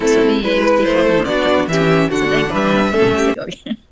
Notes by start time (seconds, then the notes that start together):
0.00 A3 C4 E4 A4
0.43 G#3 E4 B4
0.83 A3 C5
1.04 A4
1.24 B3 D4 F#4 D5
1.67 E3 C#4 G4 E5
2.09 D3 D4 F#4 F#5
2.49 G3 B4 E5
2.91 A3 C#4 A4
3.16 G4